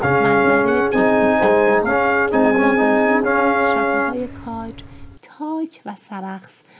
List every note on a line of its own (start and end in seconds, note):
0.00 0.43 C#3
0.00 0.94 C#4
0.00 1.37 G#4
0.00 0.66 F5
0.43 0.89 C#4
0.66 0.89 F#5
0.91 1.38 C4
0.91 1.86 D#4
0.91 1.83 G#5
1.37 1.86 G#3
1.37 1.83 C5
1.84 2.32 C#4
1.84 2.31 C#4
1.84 4.18 G#4
1.84 2.30 F5
2.31 3.22 C4
2.31 2.54 D#4
2.31 3.23 G#5
2.57 2.77 C#4
2.77 3.23 D#4
3.22 4.14 C#4
3.22 4.15 C#4
3.22 4.16 F5